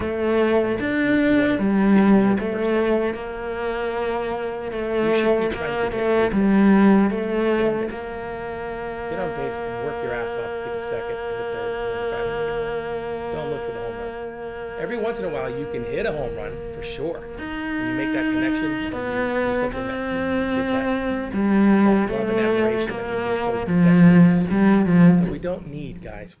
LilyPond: \new Staff \with { instrumentName = "cello" } { \time 4/4 \tempo 4 = 76 a4 d'4 g4 a4 | ais2 a4 ais8 a8 | g4 a4 ais2~ | ais1~ |
ais1~ | ais2 dis'2 | b4 c'2 g4 | a4 ais4 f4 g8 f8 | }